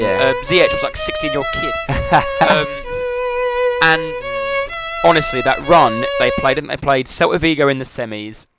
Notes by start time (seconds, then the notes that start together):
0.00 B4
0.46 C#5
0.95 D#5
1.40 E5
1.90 C#5
2.84 B4
4.21 C#5
4.68 E5
5.63 C#5